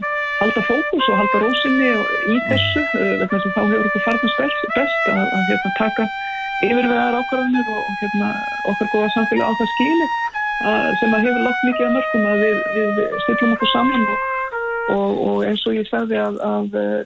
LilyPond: \new Staff \with { instrumentName = "trumpet" } { \time 4/4 \tempo 4 = 128 d''2 c''4 d''4~ | d''4 e''2 d''4~ | d''2 e''4 fis''4 | g''1 |
gis''1 | ais''2 gis''2 | fis''4 dis''2. | d''4 c''2 ais'4 | }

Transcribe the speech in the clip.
halda fókus og halda rósinni í þessu uh, vegna sem þá hefur okkur farnast best, að, að hérna, taka yfirvegar ákvarðanir og, og hérna, okkar góða samfélag á það skili sem að hefur lagt mikið að mörgum að við, við stillum okkur saman og, og, og eins og ég sagði að, að